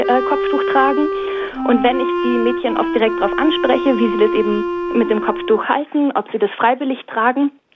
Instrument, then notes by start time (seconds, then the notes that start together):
clarinet
0.00 G4
1.52 C4
1.89 F4
2.63 E4
3.03 F4